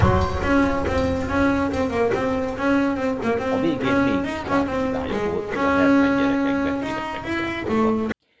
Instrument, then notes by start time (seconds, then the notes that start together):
double bass
0.00 F#3
0.42 C#4
0.87 C4
1.28 C#4
1.71 C4
1.90 A#3
2.14 C4
2.57 C#4
2.96 C4
3.22 A#3
3.38 C4
3.83 C#4
4.24 D#4
4.47 C#4
4.66 C4
5.10 G#3
5.55 C#4
6.82 D#4
7.23 E4
7.68 A3